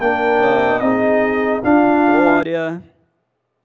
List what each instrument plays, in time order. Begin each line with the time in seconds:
0.00 tuba A#3, trombone D4, horn A#4, trumpet G5
0.80 tuba C4, trombone D#4, horn G#4, trumpet D#5
1.62 tuba D4, trombone D4, horn F4, trumpet F5